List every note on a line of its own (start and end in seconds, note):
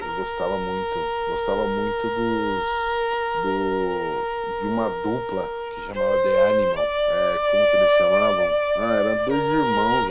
0.00 5.92 A#4
5.95 6.76 C5
6.76 9.29 D5
9.29 10.10 A#4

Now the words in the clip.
eu gostava muito, gostava muito dos... Do, de uma dupla que chamava The Animal. É, como que eles chamavam? Ah, eram dois irmãos,